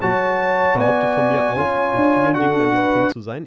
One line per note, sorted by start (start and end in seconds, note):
0.00 0.76 F#3
0.00 1.56 F#4
0.00 0.78 C#5
0.00 0.79 A5
0.76 1.54 B3
0.76 1.56 D5
0.76 2.34 G#5
1.55 1.94 C#4
1.55 2.33 F4
1.55 2.34 C#5
1.95 3.12 D4
2.33 3.11 F#4
2.33 2.74 A4
2.33 3.12 F#5
2.74 3.12 B4